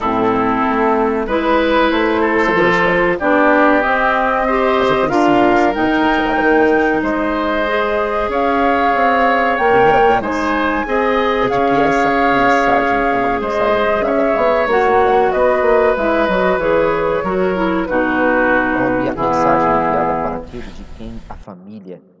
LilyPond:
<<
  \new Staff \with { instrumentName = "flute" } { \time 4/4 \tempo 4 = 94 a'2 b'4 c''4~ | c''4 d''4 dis''2 | f''4 g''2 dis''4~ | dis''4 f''2 g''4 |
gis''2 f''2~ | f''4 dis''4 e''4 fis''4 | dis''4 e''8 dis''8 cis''2 | b'2 gis'2 | }
  \new Staff \with { instrumentName = "oboe" } { \time 4/4 e'2 b'4. a'8~ | a'4 g'2 c''4 | ais'2. c''4~ | c''4 cis''2. |
c''4 dis''4 cis''2~ | cis''4 c''4 cis''2 | b'2. ais'4 | fis'2 e'2 | }
  \new Staff \with { instrumentName = "clarinet" } { \time 4/4 c'2 e'2 | f'4 d'4 c'4 g'4 | f'4 dis'2. | gis'2. ais'4 |
dis'4 gis'2.~ | gis'2. fis'4~ | fis'4 e'8 fis'8 gis'4 fis'8 e'8 | dis'2 b2 | }
  \new Staff \with { instrumentName = "bassoon" } { \time 4/4 a,4 a4 gis4 a4 | f4 b4 c'2 | d'4 dis'4 dis4 gis4~ | gis4 cis'4 c'4 ais4 |
gis4 c'4 cis'2~ | cis'4 gis4 cis'8 b8 ais4 | b8 ais8 gis8 fis8 e4 fis4 | b,2 e2 | }
>>